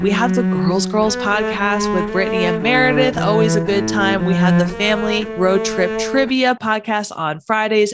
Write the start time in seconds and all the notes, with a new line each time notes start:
0.00 F#3
1.06 B3
1.32 A3
1.57 G#3
2.08 A3
2.60 D3
3.13 E3
3.68 A2
4.18 F3
4.69 A#3
5.23 A3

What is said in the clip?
We have the Girls Girls podcast with Brittany and Meredith. Always a good time. We have the Family Road Trip Trivia podcast on Fridays.